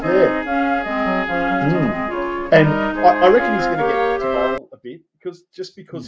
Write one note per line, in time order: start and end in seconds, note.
0.00 0.43 C4
0.00 0.45 D#4
0.00 2.50 G#4
0.00 0.43 D#5
0.45 0.85 C#4
0.45 0.83 F5
0.83 1.04 G#3
0.83 1.26 C4
0.83 1.25 D#5
1.04 1.25 F#3
1.26 1.49 F3
1.26 1.88 C#4
1.26 1.68 F5
1.49 1.70 F#3
1.70 2.10 G#3
1.70 2.11 D#5
1.88 2.07 C4
2.07 2.50 C#3
2.07 2.49 F4
2.07 2.52 C#5
2.50 2.92 G3
2.50 3.36 D#4
2.50 2.93 A#4
2.50 2.94 D#5
2.92 3.34 G#3
2.92 3.78 G#4
2.92 3.37 C5
3.35 3.56 C#4
3.35 3.78 F4
3.35 4.18 F5
3.56 3.76 C4
3.76 4.18 A#3
3.76 4.58 G4
3.76 4.19 C#5
4.18 4.58 C4
4.18 4.58 C5
4.18 4.58 E5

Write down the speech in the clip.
Yeah. Mm. And I, I reckon he's going to get to bowl a bit because just because